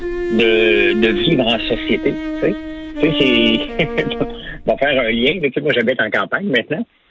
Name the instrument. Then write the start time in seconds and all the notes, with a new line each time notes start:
viola
0.00 F4
1.48 D#4
2.94 D4
3.67 A#3